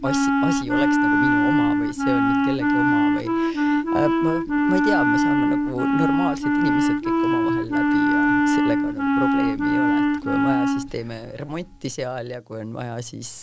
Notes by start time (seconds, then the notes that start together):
0.00 C#4
0.66 D4
1.94 C#4
2.57 D4
3.23 E4
3.53 D4
3.83 E4
4.45 D4
5.73 C#4
6.39 D4
7.01 E4
7.69 D4
8.94 C#4
9.56 D4
10.21 C#4